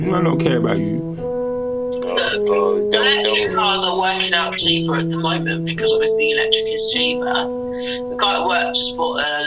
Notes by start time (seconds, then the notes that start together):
0.02 E3
1.17 B3
2.29 G#3
3.46 F#3
4.61 E3
5.77 A3
6.92 B3